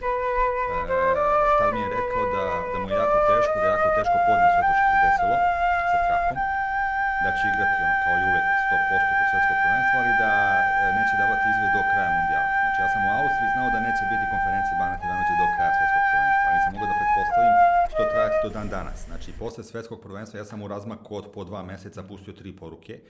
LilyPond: \new Staff \with { instrumentName = "flute" } { \time 4/4 \tempo 4 = 104 b'4. c''8 d''4 b'4~ | b'4 d''4 dis''4 f''4 | g''4 f''2 g''4~ | g''1~ |
g''1~ | g''1~ | g''2 gis''4 g''4~ | g''4 gis''4 f''4 dis''4 | }